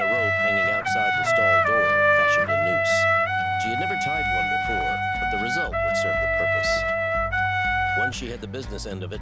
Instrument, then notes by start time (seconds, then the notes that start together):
trumpet
0.00 E5
0.84 F#5
1.25 E5
1.64 D5
2.47 E5
3.26 F#5
5.72 E5
7.31 F#5